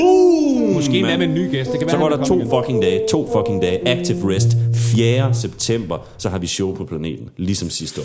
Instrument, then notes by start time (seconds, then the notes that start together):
tuba
0.00 D#4
0.55 D4
1.07 C4
1.65 B3
2.17 C4
2.48 A#3
2.70 A3
3.27 A#3
3.80 F3
4.35 A#2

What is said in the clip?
Boom! Måske endda med en ny gæst. Det kan være, Så går der to igen. fucking dage, to fucking dage, active rest. 4. september, så har vi show på planeten, ligesom sidste år.